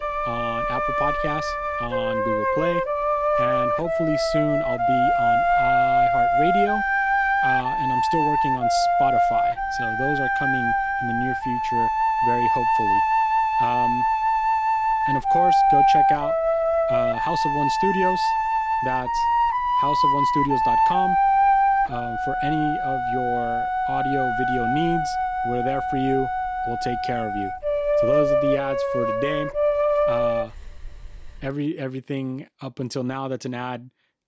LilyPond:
\new Staff \with { instrumentName = "flute" } { \time 4/4 \tempo 4 = 63 d''2 c''4 d''4 | e''4 f''2 g''4 | a''4 f''4 g''2 | a''1 |
g''4 e''4 a''2 | ais''8 b''4 a''8 g''4 fis''4~ | fis''1~ | fis''4 d''4 cis''4 d''4 | }